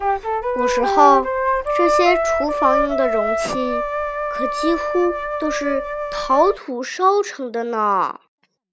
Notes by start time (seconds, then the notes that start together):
0.00 G4
0.23 A4
0.42 B4
0.81 G4
1.23 C5
1.64 D5
2.05 E5
2.47 D5
2.88 E5
3.48 D5